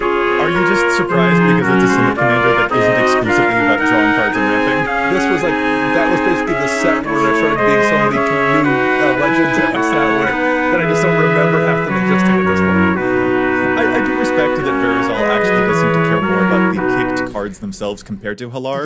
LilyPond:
<<
  \new Staff \with { instrumentName = "trumpet" } { \time 4/4 \tempo 4 = 111 cis''2 c''4 ais'8 c''8 | d''4 dis''4 f''4 fis''4 | gis''4 f''8 fis''8 gis''2 | e''4 cis''4 dis''4 e''4 |
fis''4 gis''4 fis''2 | e''2 cis''2 | b'2. cis''4 | dis''4 cis''2 b'4 | }
  \new Staff \with { instrumentName = "trumpet" } { \time 4/4 gis'4 ais'4 gis'4 fis'4 | f'4 dis'4 ais'2 | gis'1~ | gis'4 cis''4 c''4 cis''4 |
b'2 cis''4 b'4~ | b'2. ais'4 | fis'1 | b'2 ais'4 fis'4 | }
  \new Staff \with { instrumentName = "clarinet" } { \time 4/4 f'2~ f'8 dis'8 cis'4 | ais8 ais'8 gis'8 fis'8 f'8 d'8 dis'4~ | dis'4 cis'4 dis'2 | cis'8 dis'8 e'4 gis'2 |
fis'4 e'8 dis'8 e'4 dis'4 | gis'2 fis'4. e'8 | dis'2. cis'4 | gis'2 fis'8 e'8 dis'4 | }
  \new Staff \with { instrumentName = "cello" } { \time 4/4 cis'8 c'8 ais4 f4 fis8 gis8 | ais4 c'4 d'8 ais8 dis'4 | c'4 cis'4 c'2 | cis'4 a4 gis4 cis'4 |
dis'4 e'4 a4 b4 | e2 fis4 fis,4 | b,2 b4 ais4 | gis8 fis8 e4 fis4 b,4 | }
>>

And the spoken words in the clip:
Are you just surprised because it's a Simic commander that isn't exclusively about drawing cards and ramping? This was like that was basically the set where there started being so many com- new uh, legends every set where that I just don't remember half them existing at this point. Yeah. I, I, do respect that Verazol actually does seem to care more about the kicked cards themselves compared to Hallar.